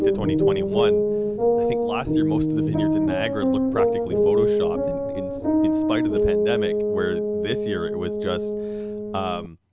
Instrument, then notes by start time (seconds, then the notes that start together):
tuba
0.00 G3
0.23 D#3
0.39 G3
0.70 G#3
1.38 A#3
2.06 D#3
2.74 D#4
3.06 C#4
3.40 C4
3.75 A#3
4.11 G#3
4.74 C#4
5.44 D#4
6.08 G#3